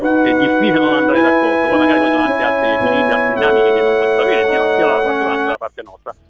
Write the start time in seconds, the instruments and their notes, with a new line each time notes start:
0.00 tuba D#4, trombone F#4, horn B4, trumpet F#5
1.10 trombone E4, tuba E4, trumpet G#5
1.71 tuba D#4
2.24 tuba C#4, horn C#5
2.80 tuba B3
3.36 tuba A3, trumpet F#5
4.46 trombone D#4
5.03 trombone C#4